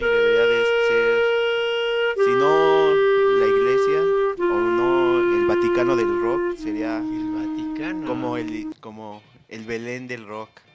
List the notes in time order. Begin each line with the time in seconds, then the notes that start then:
0.01 A#4
2.16 G4
4.37 F4
6.55 D#4